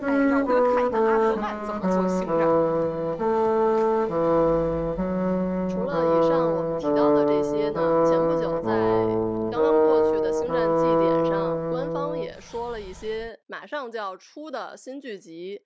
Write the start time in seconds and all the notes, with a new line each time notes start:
0.00 C#4
0.45 B3
0.91 A3
1.35 G#3
1.81 F#3
2.26 E3
3.18 A3
4.08 E3
4.96 F#3
5.90 E3
6.81 D3
7.73 E3
8.62 A2
9.54 D#3
10.47 E3